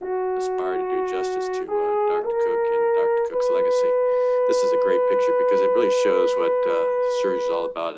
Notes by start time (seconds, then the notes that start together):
0.01 F#4
1.67 G#4
2.24 A#4
3.31 B4